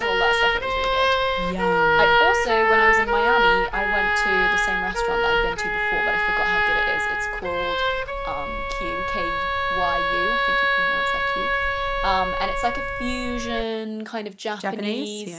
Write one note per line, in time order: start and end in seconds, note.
0.00 0.60 A#4
0.60 1.53 C5
1.58 2.47 A#4
2.47 3.06 A4
3.06 3.68 A#4
3.73 4.94 G#4
4.94 5.56 A#4
5.56 7.42 G#4
7.43 8.05 C5
8.06 13.63 C#5